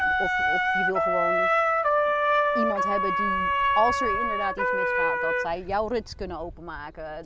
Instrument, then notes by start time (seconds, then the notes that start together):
trumpet
0.00 F#5
0.94 E5
1.84 D5
2.76 C#5
4.57 B4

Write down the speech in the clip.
of, of je wil gewoon iemand hebben die, als er inderdaad iets misgaat, dat zij jouw rits kunnen openmaken.